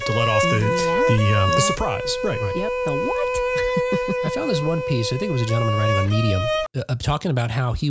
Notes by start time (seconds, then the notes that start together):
0.00 C#5
0.60 B4
1.17 C#5
1.77 B4
5.48 C#5
6.10 D#5